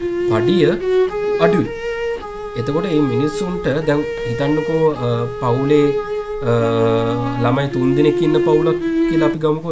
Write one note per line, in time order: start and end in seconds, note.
0.00 0.80 F4
0.80 1.08 F#4
1.09 1.64 G#4
1.64 2.19 A#4
2.20 3.82 G#4
3.82 4.92 A#4
4.94 6.59 G#4
6.59 7.69 C#4
7.70 8.80 F4
8.80 9.35 E4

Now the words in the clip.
පඩිය අඩුයි. එතකොට ඒ මිනිස්සුන්ට දැන් හිතන්නකෝ පවුලේ ළමයි තුන් දෙනෙක් ඉන්න පවුලක් කියලා අපි ගමකෝ.